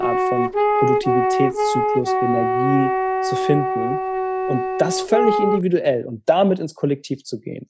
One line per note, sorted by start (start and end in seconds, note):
0.00 0.49 F#4
0.53 1.01 G#4
1.01 1.51 F#4
1.53 2.01 G#4
2.01 5.06 F#4
5.08 5.59 G#4